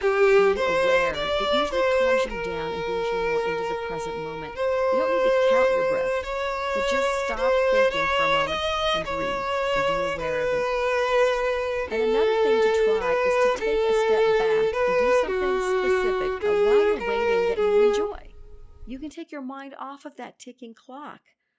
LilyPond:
\new Staff \with { instrumentName = "violin" } { \time 4/4 \tempo 4 = 106 g'4 c''4 d''4 c''4 | ais'1 | c''2. cis''4~ | cis''4 c''4 cis''4 dis''4 |
cis''2 b'2~ | b'4 a'2 b'4 | a'2 b'4 fis'4~ | fis'4 gis'4 ais'4 gis'4 | }